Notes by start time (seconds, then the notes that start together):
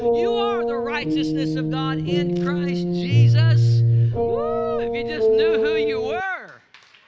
0.00 A#3
1.02 D#3
2.06 F3
3.09 A#2
4.14 A#3
5.17 A3